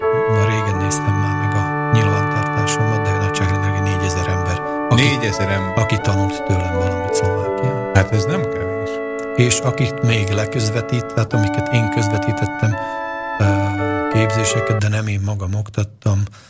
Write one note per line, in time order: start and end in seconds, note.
0.00 0.69 A3
0.00 0.71 E4
0.00 6.71 A4
0.00 0.70 C#5
0.70 4.60 D3
0.70 5.28 F#4
0.70 5.29 D5
4.60 5.30 D4
5.28 6.00 C#4
5.28 5.98 E4
5.28 5.98 E5
5.98 8.11 D4
5.98 6.36 D4
5.98 7.39 F#5
6.36 6.69 C#4
6.69 7.04 B3
6.69 8.12 B4
7.07 7.41 A3
7.41 8.10 G3
7.41 11.30 E5
8.10 11.28 A3
8.10 11.29 C#4
8.10 13.76 A4
11.29 12.70 D4
11.29 12.68 D4
11.29 12.71 F#5
12.68 13.39 C#4
12.68 13.40 E4
12.68 13.41 A5
13.41 13.76 D4
13.41 14.12 D4
13.41 14.11 F#5
13.76 14.47 A4
13.76 14.11 D5
14.11 14.79 A3
14.11 14.79 C#5
14.11 14.79 E5
14.47 14.79 G4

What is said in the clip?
na régen néztem már meg a nyilvántartásomat, de nagyságrendileg 4000 ember. Aki, 4000 ember? Aki tanult tőlem valamit Szlovákián. Hát ez nem kevés és akik még leközvetít, tehát amiket én közvetítettem képzéseket, de nem én magam oktattam,